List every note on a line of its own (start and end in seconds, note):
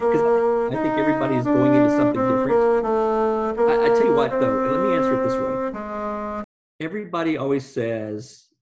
0.00 0.71 A#3
0.72 1.44 D#4
1.44 2.14 D4
2.14 2.48 C4
2.48 2.82 A#3
2.82 3.54 A3
3.56 4.27 A#3
4.29 5.72 C4
5.72 6.44 G#3